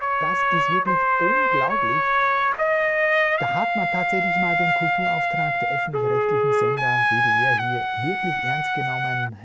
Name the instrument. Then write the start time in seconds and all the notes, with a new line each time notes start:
trumpet
0.00 C#5
0.86 C5
1.68 C#5
2.57 D#5
3.37 F5
5.93 G#4
6.76 G#5
7.59 F#5